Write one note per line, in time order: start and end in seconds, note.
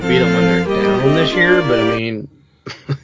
0.00 0.66 F3
0.00 0.63 C4
0.00 0.65 A4
0.00 0.66 F5
0.63 0.99 G3
0.63 0.96 A#3
0.63 1.30 G4
0.63 1.33 D#5
1.00 1.30 A3
1.00 1.31 C4
1.30 1.96 A#3
1.30 1.64 D4
1.30 1.63 F4
1.30 1.99 D5
1.64 1.97 E4
1.64 1.99 G4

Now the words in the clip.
beat them when they're down this year, but I mean,